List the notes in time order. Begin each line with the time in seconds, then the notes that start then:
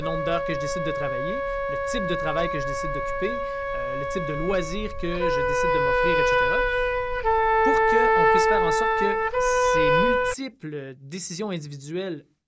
0.00 C#5
5.19 B4
7.24 A4
9.32 B4